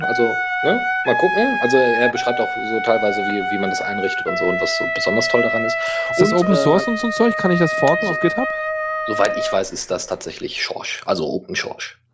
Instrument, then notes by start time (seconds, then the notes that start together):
trumpet
0.00 F#5
1.05 G#5
2.14 F#5
4.26 E5
6.41 D#5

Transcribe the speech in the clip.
Also, ne, mal gucken. Also er beschreibt auch so teilweise, wie, wie man das einrichtet und so und was so besonders toll daran ist. Ist das und, Open äh, Source und so ein Zeug? Kann ich das forken so- auf GitHub? Soweit ich weiß, ist das tatsächlich Schorsch, also Open Schorsch.